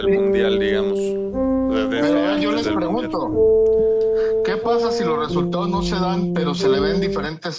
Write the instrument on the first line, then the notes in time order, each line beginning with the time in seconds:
tuba
0.01 G3
1.32 C4
1.95 D4
2.65 D#4
3.31 A3
4.62 A#3
5.29 F3
6.58 G3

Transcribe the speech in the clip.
el Mundial, digamos. Pero yo les pregunto. ¿Qué pasa si los resultados no se dan, pero se le ven diferentes